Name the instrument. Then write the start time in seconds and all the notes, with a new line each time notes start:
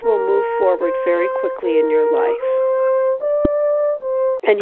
horn
0.01 A#4
0.79 C5
1.62 A#4
2.39 C5
3.20 D5
4.00 C5